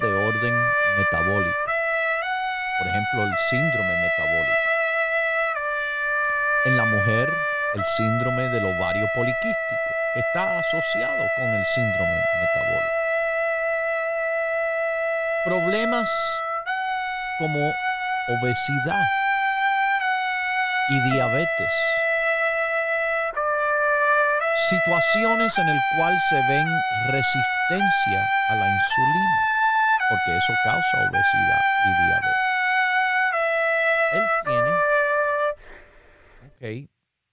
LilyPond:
\new Staff \with { instrumentName = "trumpet" } { \time 4/4 \tempo 4 = 54 d''4. e''8 fis''4 e''4~ | e''4 d''2 e''4~ | e''1~ | e''2. fis''4~ |
fis''4 g''4 fis''4 e''4~ | e''4 d''4 e''4 g''4 | fis''4 g''4 a''4 fis''4 | g''4 fis''4 e''4 d''4 | }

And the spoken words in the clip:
de orden metabólico. Por ejemplo, el síndrome metabólico. En la mujer, el síndrome del ovario poliquístico, que está asociado con el síndrome metabólico. Problemas como obesidad y diabetes. Situaciones en el cual se ven resistencia a la insulina, porque eso causa obesidad y diabetes. Él tiene, ok,